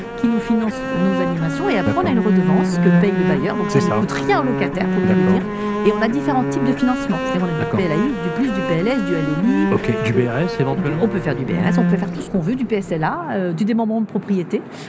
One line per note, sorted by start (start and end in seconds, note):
0.00 0.67 A#3
0.69 1.37 C4
1.37 2.04 C#4
2.04 2.71 F#3
2.71 3.05 F3
3.05 3.37 F#3
3.37 4.04 G#3
4.04 4.72 C#3
4.73 5.40 F#3
5.41 6.09 G#3
6.10 6.78 C#3
6.78 7.10 C#4
7.10 7.40 C4
7.40 7.73 A#3
7.78 8.09 G#3
8.09 8.43 A#3
8.46 8.79 C4
8.79 9.43 C#4
9.43 9.77 G3
9.81 10.12 A3
10.12 10.77 A#3
10.77 11.44 A#2
11.49 12.16 F3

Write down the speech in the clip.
qui nous financent nos animations. Et après, on a une redevance que paye le bailleur. Donc ça ne coûte rien au locataire, faut bien le dire. Et on a différents types de financement. C'est-à-dire on a du PLAI, du plus, du PLS, du LLI. Ok, du BRS éventuellement On peut faire du BRS, on peut faire tout ce qu'on veut, du PSLA, euh, du démembrement de propriété.